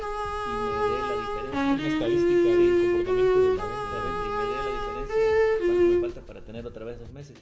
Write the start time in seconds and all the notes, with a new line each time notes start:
0.00 G#4
1.52 C#4
1.78 D#4
2.05 F4
3.05 F#4
3.58 G#4
5.09 A4
5.60 F4